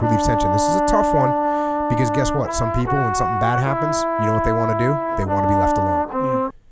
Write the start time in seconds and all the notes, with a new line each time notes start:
0.00 D4
2.44 E4
2.86 F#4
3.65 E4
5.26 D4
6.11 C4